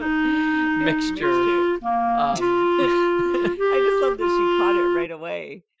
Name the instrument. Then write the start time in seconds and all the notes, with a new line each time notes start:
clarinet
0.00 D#4
1.19 F4
1.81 A#3
2.38 F4
3.56 G4
4.18 F4